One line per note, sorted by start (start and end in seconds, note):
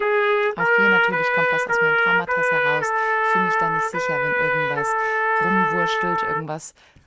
0.00 0.56 G#4
0.59 1.11 A#4
1.11 1.67 B4
1.68 2.24 A#4
2.27 2.80 B4
2.80 3.93 A4
3.93 4.76 B4
4.76 6.44 A4